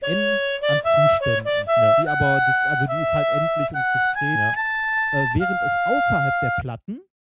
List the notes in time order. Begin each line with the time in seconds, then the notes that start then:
0.02 C#5
0.62 D5
0.83 E5
1.20 C#5
1.44 D5
1.66 E5
2.05 F#5
2.87 E5
3.73 F#5
4.14 G#5
4.55 A5
5.38 F5